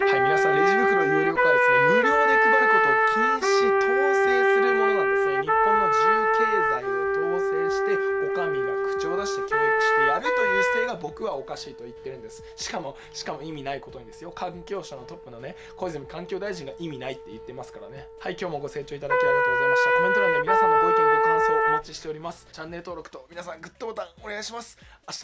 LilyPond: \new Staff \with { instrumentName = "trumpet" } { \time 4/4 \tempo 4 = 88 g'2 b'4 a'4~ | a'4 g'2. | a'2 g'2~ | g'2 a'4 b'4 |
a'1~ | a'1~ | a'1 | b'2 a'2 | }